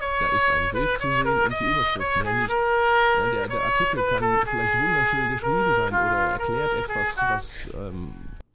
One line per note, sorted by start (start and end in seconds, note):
0.00 0.74 C#5
0.74 0.98 B4
0.99 1.24 C#5
1.24 1.49 A#4
1.50 1.99 D#5
1.99 2.23 C#5
2.24 2.48 G#4
2.48 3.47 A#4
3.49 3.96 C#5
3.96 4.20 B4
4.20 4.45 A4
4.46 5.42 G#4
5.42 5.90 A#4
5.90 6.38 F4
6.38 6.87 A#4
6.88 7.12 G#4
7.16 7.41 F#4